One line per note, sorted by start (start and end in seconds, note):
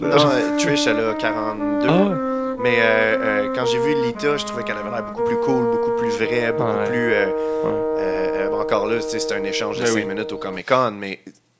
0.00 1.03 D4
1.04 1.56 D#4
1.57 2.08 D4
2.08 2.56 C4
2.56 3.08 B3
3.08 3.60 C4
3.60 4.12 A#3
4.13 5.15 G#3
5.15 6.19 A#3
6.20 10.59 D#3